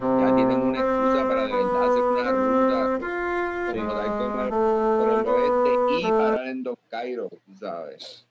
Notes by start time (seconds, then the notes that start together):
0.00 C3
0.75 C4
1.50 B3
2.24 C4
3.00 F4
3.76 G#3
4.49 A3
5.25 B3
6.02 A3